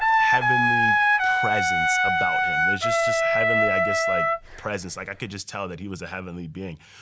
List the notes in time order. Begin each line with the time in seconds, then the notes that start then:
0.00 A5
0.40 G#5
1.19 F#5
2.81 E5